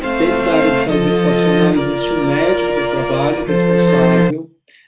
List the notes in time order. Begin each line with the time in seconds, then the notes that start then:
0.00 A3 C4 C5 F5
0.87 F3 F4 A4 D#5
1.74 A#3 A#4 D5
3.47 F3 A4 C5
3.86 D#4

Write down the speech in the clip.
Dentro da área de saúde ocupacional existe um médico do trabalho responsável.